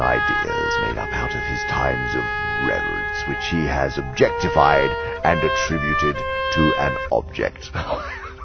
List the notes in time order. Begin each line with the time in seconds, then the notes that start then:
0.00 G#4
0.46 A#4
0.96 G#4
4.24 A#4
5.22 C5
5.70 D5
6.14 C5